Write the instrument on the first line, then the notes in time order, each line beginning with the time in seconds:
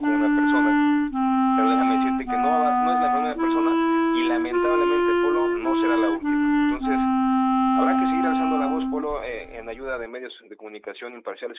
clarinet
0.00 D4
1.10 C4
2.24 B3
3.34 E4
4.49 F4
5.61 E4
6.20 D4
6.79 C4